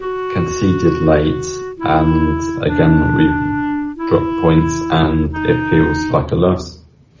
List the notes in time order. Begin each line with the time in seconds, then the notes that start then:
0.00 F#4
1.77 E4
2.64 D4
3.95 E4
5.31 D#4